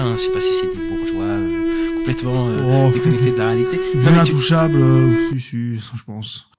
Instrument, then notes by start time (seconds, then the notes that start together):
viola
0.00 F#4
0.76 E4
2.26 F#4
4.58 E4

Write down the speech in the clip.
Hein. Je sais pas si c'est des bourgeois euh, complètement euh, Oh. déconnectés de la réalité. Non, mais tu- l'intouchable, euh, si, si, je pense.